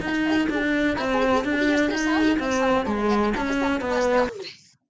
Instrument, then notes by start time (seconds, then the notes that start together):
cello
0.00 D#4
0.49 D4
0.98 C4
1.44 D4
1.90 D#4
2.39 C4
2.85 G#3
3.37 C#4
3.80 B3